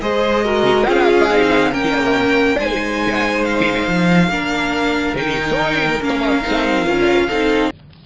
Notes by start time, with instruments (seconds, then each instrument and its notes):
0.00 cello G#3, viola G#4, violin C5 D#5
0.44 viola F#4, violin A#4
0.85 cello C#4, viola F4, violin G#4 F5
1.30 cello C4, viola D#4
1.70 cello A#3, viola C#4, violin A#4 G5
2.58 cello G#3, viola D#4, violin C5 G#5
3.44 violin F5
3.87 cello F3
4.29 cello A#3, viola D4, violin A#4
5.14 cello D#3, viola D#4, violin G5
6.00 cello A#3, viola C#4, violin F5
6.41 cello C4, viola D#4
6.86 cello C#4, viola F4
7.27 cello C4, viola D#4, violin A4